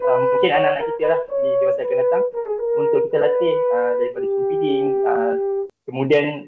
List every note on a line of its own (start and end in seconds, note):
0.00 0.51 B4
0.51 0.77 C#5
0.79 1.01 A#4
1.01 1.27 B4
1.29 1.80 C#5
1.81 2.32 B4
2.33 2.46 A#4
2.46 2.58 G#4
2.58 3.10 A#4
3.10 4.14 B4
4.14 5.69 G4